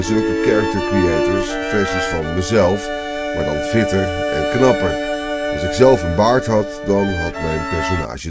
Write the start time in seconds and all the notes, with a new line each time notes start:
0.00 C#4 E4 A4 A5
0.75 D4 F4 D5
1.47 A#4 E5 G5
1.86 C#4
2.05 D4
2.19 A4 D5 F#5
6.96 G5
7.32 C#4 E5 A5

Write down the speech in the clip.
zulke character creators versies van mezelf, maar dan fitter en knapper. Als ik zelf een baard had, dan had mijn personage